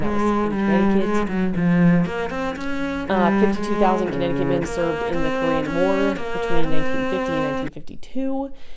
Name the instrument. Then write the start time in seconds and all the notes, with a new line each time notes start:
cello
0.01 G#3
0.51 G3
1.01 G#3
1.28 F#3
1.55 F3
2.05 A#3
2.29 C4
2.56 C#4
3.08 G3
3.55 G#3
4.10 C#3
4.64 A#3
5.13 C4
5.66 C#4
6.16 A#3
6.64 C4